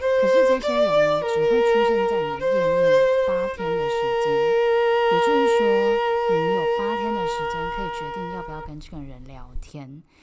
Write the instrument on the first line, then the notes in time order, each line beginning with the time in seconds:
violin
0.00 C5
0.62 D5
1.21 A#4
2.39 C5
3.57 A#4